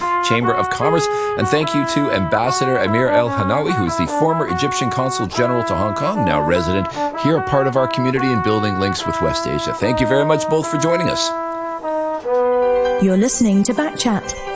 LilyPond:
\new Staff \with { instrumentName = "trombone" } { \time 4/4 \tempo 4 = 147 f'4 fis'4 gis'4. fis'8 | e'2 fis'4 e'8 d'8 | cis'4 fis'8 e'8 d'8 e'8 fis'4~ | fis'4 e'2 d'4 |
e'4 d'8 e'8 fis'4 e'4 | fis'2 e'2 | dis'2 e'2~ | e'4 dis'4 b2 | }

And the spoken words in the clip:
Chamber of Commerce, and thank you to Ambassador Amir El Hanawi, who is the former Egyptian consul general to Hong Kong, now resident here, a part of our community and building links with West Asia. Thank you very much both for joining us. You're listening to Backchat.